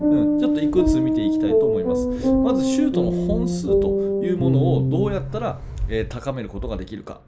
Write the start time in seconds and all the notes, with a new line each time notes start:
0.00 D4
0.77 D#4
1.48 A3
1.84 B3
2.22 C4
2.92 F3
3.66 G3
4.39 C3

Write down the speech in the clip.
うん、ちょっと一個ずつ見ていきたいと思います。まずシュートの本数というものをどうやったら、え高めることができるか。